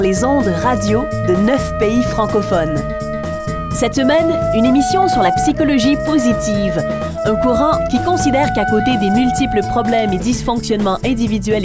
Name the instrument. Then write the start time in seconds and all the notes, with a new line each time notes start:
flute
0.00 D#5
3.95 E5
4.72 F#5
5.53 D#5
7.13 E5
7.88 F#5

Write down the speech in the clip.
les ondes radio de neuf pays francophones. Cette semaine, une émission sur la psychologie positive, un courant qui considère qu'à côté des multiples problèmes et dysfonctionnements individuels